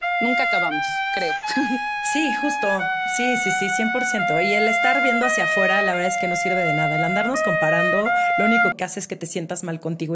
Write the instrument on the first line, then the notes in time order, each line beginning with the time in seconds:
trumpet
0.01 F5
0.70 G5
1.41 G#5
2.78 F#5
4.18 F5
5.22 D#5
5.92 F5
7.33 D#5
8.04 F5